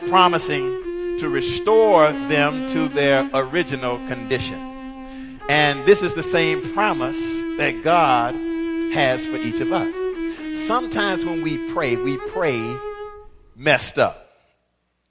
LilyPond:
\new Staff \with { instrumentName = "viola" } { \time 4/4 \tempo 4 = 145 f'4 fis'4 f'2 | dis'4 cis'4 c'4 cis'4 | c'1~ | c'4 gis'2 fis'4 |
e'2. dis'4 | e'2 dis'4 e'4 | fis'8 e'8 dis'4 e'2~ | e'8 fis'4 gis'16 a'16 gis'2 | }